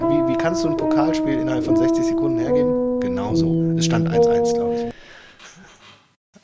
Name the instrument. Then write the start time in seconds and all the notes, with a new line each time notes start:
tuba
0.00 E4
0.79 D#4
1.66 E4
2.46 B3
3.30 E3
4.11 A#3